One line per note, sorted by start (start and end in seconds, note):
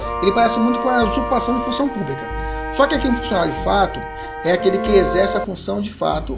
0.00 1.83 A#3
0.00 1.85 F4
0.00 1.82 D5
0.00 1.82 A#5
1.83 4.56 D#4
1.83 5.44 D#4
1.83 4.56 A#4
1.83 4.54 G5
4.54 5.44 A3
4.54 5.44 C5
4.54 5.44 F5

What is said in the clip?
Ele parece muito com a usurpação de função pública. Só que aqui um funcionário de fato é aquele que exerce a função de fato.